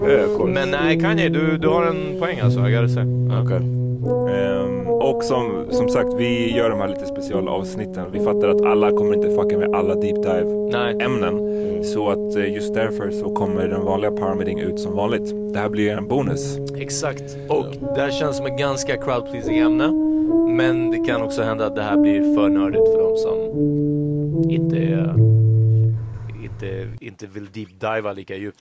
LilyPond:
\new Staff \with { instrumentName = "tuba" } { \time 4/4 \tempo 4 = 74 gis8 fis8 e4 fis4 b,4~ | b,4 b4 ais4 b4 | cis'4 fis4 gis2~ | gis1~ |
gis1 | cis2 cis'2 | dis'4 e'4 cis'4 d'4 | a4 d4 e4 a,4 | }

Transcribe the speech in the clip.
Yeah, of course. Men nej, Kanye, du, du har en poäng alltså. I gotta say. Ja. okay. Ehm, och som, som sagt, vi gör de här lite specialavsnitten. Vi fattar att alla kommer inte fucka med alla deep dive Nej. ämnen. Så att eh, just därför så kommer den vanliga Power ut som vanligt. Det här blir en bonus. Exakt. Och det här känns som ett ganska crowd pleasing ämne. Men det kan också hända att det här blir för nördigt för de som inte är... Inte, inte vill deep diva lika djupt.